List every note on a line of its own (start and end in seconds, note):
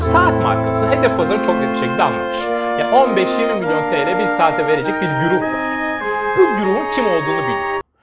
0.00 1.21 A2
0.00 2.41 C4
0.00 1.18 E4
0.00 1.20 A4
1.18 2.40 A3
1.18 3.58 F4
1.18 2.39 C5
2.39 4.79 A#3
2.39 3.00 A#3
2.39 2.99 D5
3.00 3.60 C4
3.00 3.61 D#5
3.60 4.79 D4
3.60 5.40 A#4
3.60 4.81 F5
4.79 5.40 D#4
4.79 6.00 D#4
4.79 5.40 G5
5.40 6.01 C4
5.40 6.00 D#5
5.40 6.60 G#5
6.00 6.61 G#3
6.00 7.21 G#4
6.00 6.60 C5
6.61 7.81 D#4
6.61 7.81 C#5
6.61 7.81 A#5
7.21 7.81 G4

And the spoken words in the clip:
saat markası hedef pazarını çok net bir şekilde anlamış. Ya yani 15-20 milyon TL bir saate verecek bir güruh var. Bu güruhun kim olduğunu biliyor.